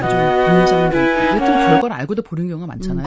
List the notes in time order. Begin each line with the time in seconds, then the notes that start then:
0.00 B3 F#4 D#5 F#5
0.90 E4 B4 G#5
1.15 D#4
1.37 A#3 C#4 C#5 F#5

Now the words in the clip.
그중에 뭐 문장도 있고 이를테면 결과를 알고도 보는 경우가 많잖아요.